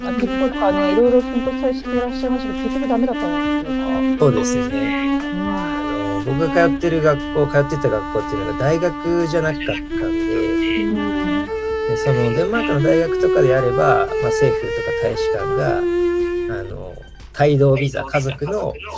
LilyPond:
\new Staff \with { instrumentName = "viola" } { \time 4/4 \tempo 4 = 115 b8 c'8 d'4 c'4. b8 | c'2 d'4 c'4 | b4 cis'4 d'2 | cis'4 d'2.~ |
d'2. e'4~ | e'4 d'4 a'2 | d'8 e'8 fis'4 g'4 a'4 | ais'4 a'8 g'8 f'2 | }